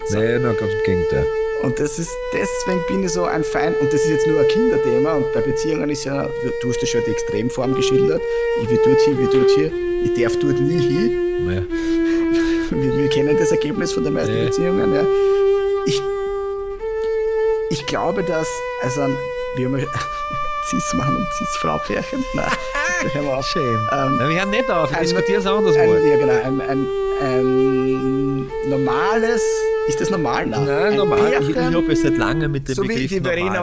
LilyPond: \new Staff \with { instrumentName = "viola" } { \time 4/4 \tempo 4 = 59 a'2 b'4 a'4~ | a'2 ais'4. g'8 | ais'8 a'8 g'8 f'2 e'8~ | e'8 a'4 g'2~ g'8~ |
g'8 a'4 b'2 d''8~ | d''4. c''4. d''4 | c''8 ais'8 a'4 g'2 | a'2 gis'4 e'4 | }